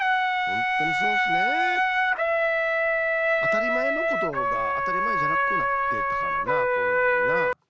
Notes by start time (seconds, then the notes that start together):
0.00 F#5
2.17 E5
4.33 C#5
6.46 B4